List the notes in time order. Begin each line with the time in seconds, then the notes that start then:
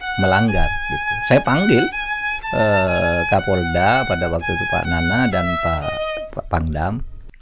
0.00 F#5
0.48 G#5
1.44 F#5
1.92 G#5
2.42 A5
2.87 G#5
3.38 F#5
4.40 G#5
4.84 F#5
5.32 E5
5.81 D#5